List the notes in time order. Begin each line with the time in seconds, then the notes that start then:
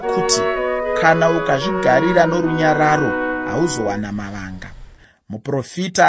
0.00 A#3 F#4 C#5 F#5
0.30 E5
0.53 B3 D#5
0.81 G#4 B4
0.93 A4
1.07 E3 G#4 C#5
1.60 F#3 F#4 A#4
1.87 E4
2.15 D#4 B4
2.40 B2 F#4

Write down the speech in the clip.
kuti kana ukazvigarira norunyararo hauzowana mavanga. Muprofita